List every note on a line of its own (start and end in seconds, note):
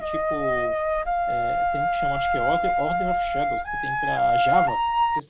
0.00 1.04 D#5
1.05 3.64 F5
3.64 4.16 G#5
4.16 4.67 F5
4.67 5.19 A#5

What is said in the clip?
tipo. É, tem um que chama, acho que é Order, Order of Shadows, que tem pra Java. Vocês